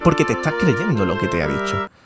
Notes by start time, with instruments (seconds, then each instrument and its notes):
0.00 bassoon D4, clarinet F4, trumpet A4, oboe D5
0.26 bassoon C4
0.48 bassoon A#3, trumpet A#4
0.92 bassoon A3, oboe C5, trumpet C5
1.39 bassoon G3, clarinet G4, trumpet A#4, oboe E5